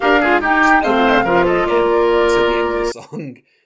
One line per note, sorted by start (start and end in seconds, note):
0.00 0.40 D4
0.00 0.20 G4
0.00 0.20 A#4
0.00 0.41 F5
0.20 0.43 F4
0.20 0.40 G#4
0.40 0.82 D#4
0.40 0.83 D#4
0.40 0.82 G4
0.40 0.83 G5
0.83 1.24 A3
0.83 1.25 C4
0.83 1.24 C5
0.83 1.46 F5
1.24 1.66 F3
1.24 2.92 F4
1.24 1.45 A#4
1.45 1.66 A4
1.45 1.66 D#5
1.66 2.92 A#3
1.66 2.92 A#4
1.66 2.92 D5